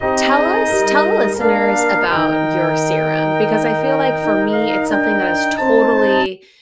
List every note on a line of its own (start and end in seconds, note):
0.00 0.70 C4
0.00 1.39 D#4
0.00 0.35 G4
0.00 1.38 D#5
0.35 0.69 G#4
0.69 1.38 G3
0.69 5.57 A#4
1.38 2.08 A#3
1.38 2.08 D4
1.38 2.09 F5
2.08 4.22 D#3
2.08 6.26 D#4
2.08 4.52 G5
4.22 4.88 D#4
4.52 4.86 F5
4.88 5.58 D4
4.88 5.57 G5
5.57 6.26 C4
5.57 6.26 C5
5.57 6.26 A5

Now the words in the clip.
tell us, tell the listeners about your serum because I feel like for me, it's something that has totally